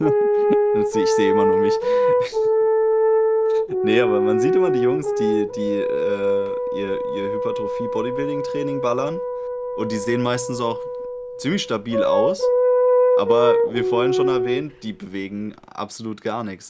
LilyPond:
\new Staff \with { instrumentName = "horn" } { \time 4/4 \tempo 4 = 131 gis'2 a'2 | b'4 a'2. | fis'2. gis'4 | b'1~ |
b'1~ | b'1~ | b'2 cis''4 b'4~ | b'4 ais'4 fis'2 | }